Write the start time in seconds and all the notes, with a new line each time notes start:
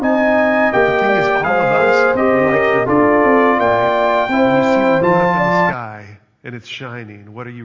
0.00 C4 D#4 D#5 G#5
0.72 A#3 G4 G5
1.07 D5
1.43 G#3 G#4 C5 F5
1.78 A#3
2.14 C4 G4 D#5
2.49 C#4 A#4
2.85 D4 F4 A4 D5
3.24 C4
3.58 A#3 D5 G5
4.28 C4 E4 C5
5.00 F3 F4 A5
5.36 D5